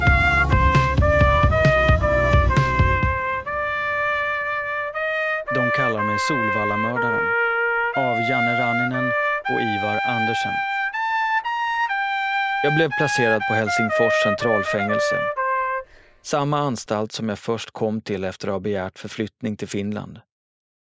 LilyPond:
\new Staff \with { instrumentName = "trumpet" } { \time 4/4 \tempo 4 = 121 f''4 c''4 d''4 dis''4 | d''4 c''2 d''4~ | d''2 dis''4 d''4 | c''2 ais'2 |
f''2 d''4 g''4~ | g''2 a''4 ais''4 | g''2 gis''4 g''8 f''8 | dis''4 d''8 dis''16 f''16 d''4 c''4 | }